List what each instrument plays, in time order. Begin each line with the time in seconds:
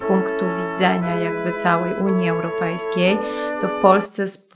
0.00 tuba A3, trombone C#4, horn E4, trumpet A4
0.99 tuba G#3, trombone E4, trumpet B4
2.01 tuba A3, horn A4, trumpet C#5
3.05 tuba B3, trombone D4, trumpet D5
3.55 horn G#4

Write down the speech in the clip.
punktu widzenia jakby całej Unii Europejskiej, to w Polsce